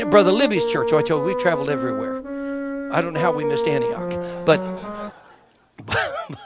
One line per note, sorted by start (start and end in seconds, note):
0.00 0.53 D4
0.53 1.10 A#3
1.11 1.66 B3
1.66 2.22 C4
2.22 3.07 C#4
3.12 3.39 B3
3.39 3.95 A#3
3.95 4.51 F3
4.51 4.79 F#3
4.81 5.10 G#3